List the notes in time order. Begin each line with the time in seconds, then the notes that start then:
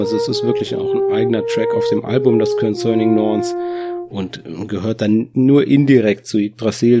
0.00 A#4
0.29 G#4
0.66 G4
1.33 A#4
2.04 G#4
2.72 F4